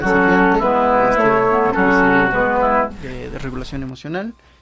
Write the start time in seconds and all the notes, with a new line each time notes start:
0.00 F#3 C#4 F#4 A4
0.59 G#3 B3 E4 B4
1.15 A3 C#5
1.50 B3
1.71 F#3 C#4 F#4 A4
2.30 G#3 B3 B4
2.60 E4